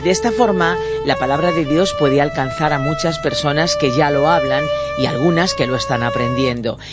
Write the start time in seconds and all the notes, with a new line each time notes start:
0.00 A4
1.08 C#5
1.64 D5
2.20 E5
3.28 D5
5.45 C#5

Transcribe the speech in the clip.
de esta forma la palabra de Dios puede alcanzar a muchas personas que ya lo hablan y algunas que lo están aprendiendo.